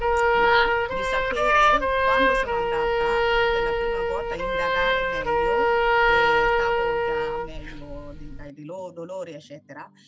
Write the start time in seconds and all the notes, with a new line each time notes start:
0.00 A#4
0.89 C5
1.35 D5
1.80 C5
2.46 A#4
4.38 C5
5.24 A#4